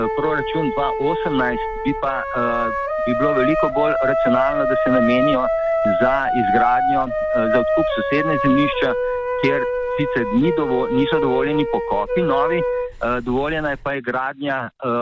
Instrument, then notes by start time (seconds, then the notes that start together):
flute
0.00 A4
2.04 C#5
2.87 D#5
3.71 E5
4.53 D#5
5.37 E5
6.21 F#5
7.06 D#5
7.89 C#5
8.72 B4
10.41 A#4
12.07 B4